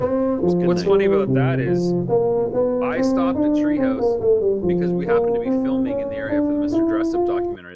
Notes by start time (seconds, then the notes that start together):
0.00 C4
0.41 F3
0.84 G3
1.26 C3
1.65 F3
2.09 A#3
2.53 B3
2.95 C4
3.34 D4
3.76 C4
3.98 A#3
4.20 A3
4.40 G3
4.62 F3
5.06 A#3
5.44 C4
5.86 C#4
6.28 D4
6.71 E4
7.13 F4